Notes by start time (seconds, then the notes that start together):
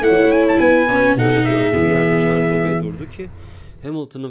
0.00 A3 E4 C#5 F#5
0.31 G#5
0.47 A5
0.58 B3 B4 G#5
0.89 C#4
1.16 B2 D#4 A4 F#5
1.44 G#4 E5
1.72 E3 B3